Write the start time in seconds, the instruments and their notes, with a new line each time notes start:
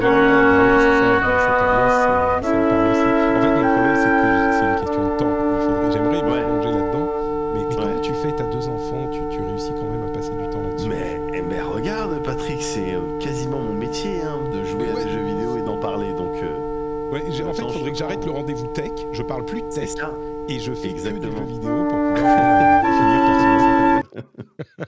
0.00 bassoon A#3, clarinet C#4, oboe F#4, flute C#5
1.21 bassoon B3, clarinet B3, flute D#5
2.40 bassoon C#4, clarinet E4, oboe A4, flute E5
3.62 flute G5
4.81 clarinet D4, bassoon D4, flute F#5
7.22 bassoon D3
21.62 bassoon D4
22.22 flute G5
22.80 bassoon C#4, clarinet E4, flute A5